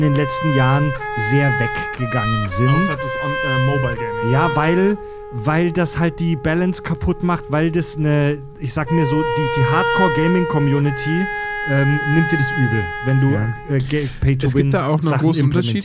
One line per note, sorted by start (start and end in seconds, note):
0.00 0.98 C5
0.98 1.97 G#4
1.99 2.48 D#5
2.50 2.97 C#5
2.97 3.95 C5
3.96 4.93 A#4
4.93 8.86 G#4
8.86 10.82 A#4
10.83 13.78 G#4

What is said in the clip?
den letzten Jahren sehr weggegangen sind. Außerhalb des On äh, Mobile Gaming. Ja, weil, weil das halt die Balance kaputt macht, weil das eine, ich sag mir so, die, die Hardcore-Gaming-Community ähm, nimmt dir das übel, wenn du Ja. äh, Pay-to-Win Es gibt da auch noch einen großen Unterschied.